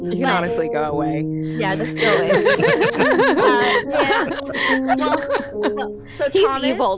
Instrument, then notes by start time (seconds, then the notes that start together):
tuba
0.00 F3
0.45 A#3
0.88 D#3
2.12 G3
2.32 G#3
2.57 A#3
2.97 C4
3.38 G#3
3.84 C#4
4.67 C4
5.10 C#4
5.52 G#3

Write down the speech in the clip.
can but- honestly go away. Yeah, just go away. Uh, yeah. Well, Well, so He's Thomas, evil.